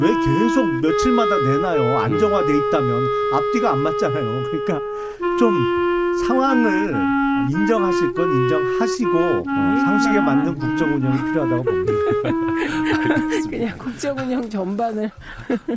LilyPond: \new Staff \with { instrumentName = "clarinet" } { \time 4/4 \tempo 4 = 142 e'2 gis'2 | a'4 gis'2.~ | gis'1~ | gis'16 f'2. dis'8.~ |
dis'16 cis'4. dis'8 f'4 fis'8.~ | fis'4~ fis'16 f'4 cis'4.~ cis'16~ | cis'4 dis'4 cis'8 dis'8 e'8 fis'8 | gis'4 e'4 dis'2 | }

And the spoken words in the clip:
왜 계속 며칠마다 내나요? 안정화돼 있다면 앞뒤가 안 맞잖아요. 그러니까 좀 상황을 인정하실 건 인정하시고 어, 상식에 맞는 국정 운영이 필요하다고 봅니다. 그냥 국정 운영 전반을